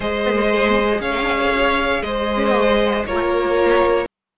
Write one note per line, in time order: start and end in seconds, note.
0.00 1.00 G#3
0.00 3.04 G#4
0.00 1.01 C5
0.00 1.01 D#5
1.00 2.01 C#4
1.00 2.03 C#5
1.00 2.03 F5
2.02 3.04 G#3
2.02 3.06 C5
2.02 3.04 D#5
3.05 4.06 A#3
3.05 4.06 F4
3.05 4.06 A#4
3.05 4.06 C#5